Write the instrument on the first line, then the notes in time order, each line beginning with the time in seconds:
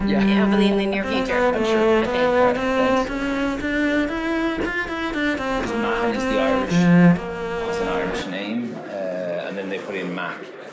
cello
0.00 G3
1.03 C4
1.28 B3
1.54 A3
2.05 B3
2.55 C4
3.07 C#4
3.61 D4
4.08 E4
4.65 F4
4.88 E4
5.14 D4
5.38 C4
5.63 A#3
6.14 C4
6.70 F3
7.16 A#3